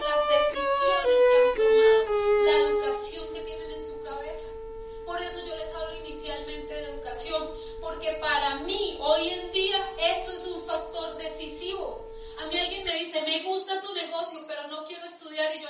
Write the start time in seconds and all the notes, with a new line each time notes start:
0.00 D5
0.54 C#5
1.04 B4
1.57 A4
2.06 G#4
3.09 A4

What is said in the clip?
Las decisiones que han tomado, la educación que tienen en su cabeza. Por eso yo les hablo inicialmente de educación, porque para mí hoy en día eso es un factor decisivo. A mí alguien me dice, me gusta tu negocio, pero no quiero estudiar y yo